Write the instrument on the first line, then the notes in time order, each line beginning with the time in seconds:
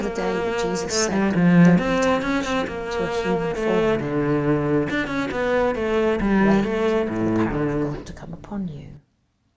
cello
0.00 A#3
0.89 A3
1.11 G3
1.35 F3
1.78 C4
2.22 C#4
2.43 C4
2.67 A#3
3.55 A3
4.00 D3
4.90 D4
5.07 C#4
5.31 B3
5.75 A3
6.20 G3
6.64 A3
7.09 A2
7.49 D3